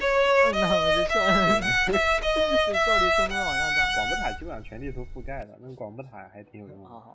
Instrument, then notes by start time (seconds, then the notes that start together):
violin
0.00 C#5
0.53 D#5
1.09 E5
1.61 F#5
1.93 E5
2.22 D#5
2.73 E5
3.30 F#5